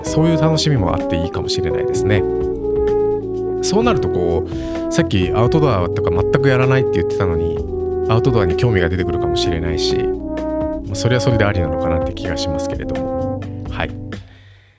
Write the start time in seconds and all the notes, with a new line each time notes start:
0.00 D#4
0.66 C#4
1.31 F#4
2.58 G#4
3.19 F#4
4.49 E4
5.11 F#4
5.76 G#4
7.67 F#4
8.94 F4
9.59 F#4
10.17 D#4
10.88 C#4
11.49 C4
12.15 C#4
12.78 C4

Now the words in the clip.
そういう楽しみもあっていいかもしれないですね。そうなるとこうさっきアウトドアとか全くやらないって言ってたのにアウトドアに興味が出てくるかもしれないしそれはそれでありなのかなって気がしますけれども。はい。